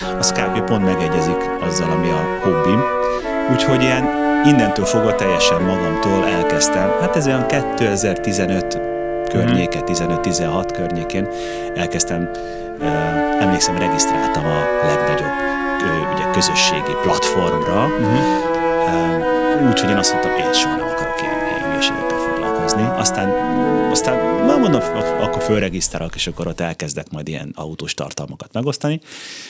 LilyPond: <<
  \new Staff \with { instrumentName = "flute" } { \time 4/4 \tempo 4 = 75 fis'4 cis''2 d''4 | e''4 fis''4 e''8 d''8 cis''4 | d''4 e''8 d''2~ d''8~ | d''1 |
fis''4 a''4 gis''2 | a''4 b''4. a''8 gis''4 | fis''2 gis''2 | fis''2 e''2 | }
  \new Staff \with { instrumentName = "flute" } { \time 4/4 cis'4 fis'4 ais'4 b'4 | a'2 b'4 a'4~ | a'4 g'4 f'2~ | f'1 |
a'2 d''4 cis''4~ | cis''4 b'2.~ | b'2. cis''4~ | cis''4 b'8 a'4 fis'8 gis'4 | }
  \new Staff \with { instrumentName = "cello" } { \time 4/4 ais4 cis'4 fis'2 | e'4 d'4 b4 e'4 | d'8 b8 cis'4 a2~ | a1 |
d'4 e'4 fis'4 f'4 | fis'2 dis'4 e'4 | dis'8 e'8 fis'8 dis'8 e'2~ | e'4 dis'4 e'4 b4 | }
  \new Staff \with { instrumentName = "bassoon" } { \time 4/4 fis4 ais4 fis4 b4 | cis'4 d'4 gis4 a4~ | a4 a,4 d2~ | d1 |
d'4 cis'4 b4 cis'4 | fis4 gis8 a8 gis8 fis8 e4 | b8 cis'8 dis'8 b8 e'8 dis'8 cis'8 b8 | a8 fis8 b4 e2 | }
>>